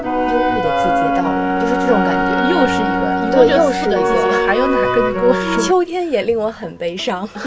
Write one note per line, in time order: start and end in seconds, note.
0.00 0.61 B2
0.00 0.60 D#4
0.00 1.22 B4
0.00 0.62 F#5
0.61 1.22 C#3
0.61 3.91 C#4
0.61 1.22 F5
1.22 3.93 F#3
1.22 3.92 A#4
1.22 4.50 F#5
3.92 4.53 A#3
3.92 5.42 F#4
3.92 4.53 C#5
4.50 5.14 B3
4.50 5.13 B4
4.50 5.10 D#5
5.12 5.71 F#3
5.12 5.71 A#4
5.12 5.71 C#5
5.42 5.71 E4